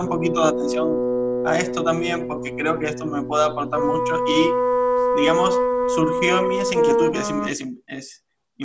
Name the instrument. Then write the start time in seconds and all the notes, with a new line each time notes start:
bassoon
0.00 B2
3.73 B3
6.73 A#3
7.12 G#3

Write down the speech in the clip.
un poquito de atención a esto también porque creo que esto me puede aportar mucho. Y, digamos, surgió en mí esa inquietud que es, es, es